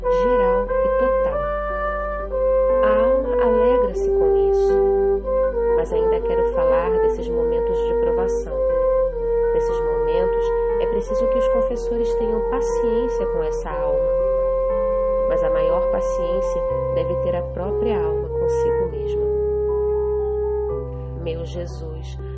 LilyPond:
\new Staff \with { instrumentName = "horn" } { \time 4/4 \tempo 4 = 92 b'4 c''4 d''4. c''8~ | c''4 b'4 g'2 | c''8 ais'8 a'8 ais'8 c''8 a'8 ais'4~ | ais'4 c''4 ais'2~ |
ais'4 c''4 ais'2~ | ais'4 c''2.~ | c''2. gis'4 | ais'4 gis'2. | }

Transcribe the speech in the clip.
geral e total. A alma alegra-se com isso, mas ainda quero falar desses momentos de provação. Nesses momentos é preciso que os confessores tenham paciência com essa alma, mas a maior paciência deve ter a própria alma consigo mesma. Meu Jesus,